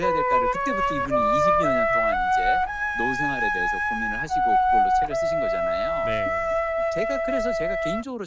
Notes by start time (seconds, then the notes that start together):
0.00 B4
0.53 C#5
1.10 D5
1.62 E5
2.12 F#5
2.66 G#5
4.27 F#5
5.09 E5